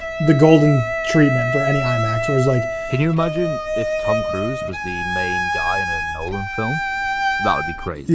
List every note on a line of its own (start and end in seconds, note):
0.00 3.16 E5
3.17 4.72 D#5
4.72 6.30 G#5
6.32 7.89 G5